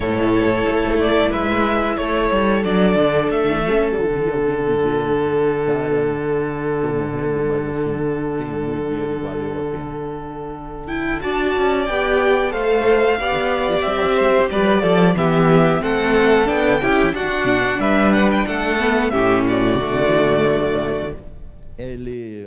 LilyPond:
<<
  \new Staff \with { instrumentName = "violin" } { \time 4/4 \tempo 4 = 91 cis''4. d''8 e''4 cis''4 | d''4 e''4 fis''2~ | fis''1~ | fis''1~ |
fis''8 g''8 a''4 g''4 f''4~ | f''4 e''4 d''4 e''4 | fis''4 g''4 fis''4 e''8 fis''16 g''16 | fis''4 e''8 d''2~ d''8 | }
  \new Staff \with { instrumentName = "violin" } { \time 4/4 a'2 b'4 a'4~ | a'1~ | a'1~ | a'1~ |
a'4 d''2 c''4 | d''4. c''8 b'8 a'8 g'4 | a'4. g'8 fis'4 b'4 | a'4 g'8 fis'2~ fis'8 | }
  \new Staff \with { instrumentName = "viola" } { \time 4/4 e'1 | d'4. cis'8 d'2~ | d'1~ | d'1~ |
d'8 e'8 fis'4 g'4 a'4 | g'2. b4 | c'4 d'8 e'8 d'2~ | d'8 b8 cis'4 a2 | }
  \new Staff \with { instrumentName = "cello" } { \time 4/4 a,4 a4 gis4 a8 g8 | fis8 d8 a4 d2~ | d1~ | d1~ |
d4 d'8 cis'8 b4 a4 | b4 c'4 g8 f8 e4 | a4 b8 cis'8 d'4 g4 | a4 a,4 d2 | }
>>